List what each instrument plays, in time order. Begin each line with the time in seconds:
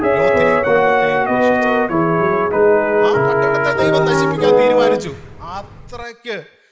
0.00 tuba C#4, trombone G#4, horn C#5, trumpet E5
0.33 tuba B3
0.63 tuba A#3, trombone F#4, trumpet F#5
1.26 tuba B3, horn B4, trumpet D#5
1.58 horn A#4
1.88 tuba E3, trombone E4, horn G#4, trumpet C#5
2.19 tuba F#3
2.50 tuba G#3, trombone D#4, trumpet B4
3.13 tuba C#3, trombone E4, trumpet A#4
3.73 tuba D#3, trombone D#4, horn G4
4.07 trombone C#4
4.36 tuba G#3, trombone B3, horn D#4, trumpet G#4